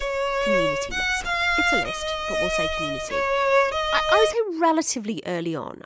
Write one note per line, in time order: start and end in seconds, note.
0.00 0.91 C#5
0.91 1.21 F#5
1.25 1.84 F5
1.84 3.08 D#5
3.10 3.71 C#5
3.71 4.33 D#5